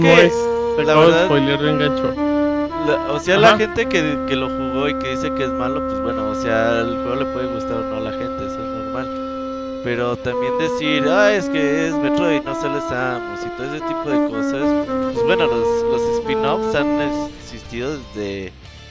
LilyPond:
\new Staff \with { instrumentName = "bassoon" } { \time 4/4 \tempo 4 = 111 ais2 dis'4 c'4 | d'4 e'4 f'4 c'4~ | c'1~ | c'1~ |
c'2. b4 | c'4 cis'4 d'4 e'4 | f'4. e'8 d'8 cis'8 d'8 c'8 | ais2 a4 d'4 | }